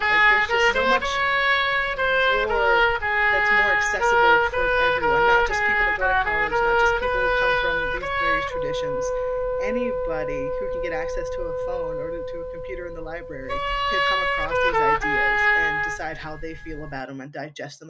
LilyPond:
\new Staff \with { instrumentName = "oboe" } { \time 4/4 \tempo 4 = 120 gis'4 ais'8 c''8 cis''2 | c''4 ais'4 gis'2 | ais'4 b'4 ais'4 gis'4 | fis'8 gis'8 ais'4 b'2 |
cis''4 b'2.~ | b'1~ | b'2. cis''4~ | cis''4 b'8 a'8 gis'2 | }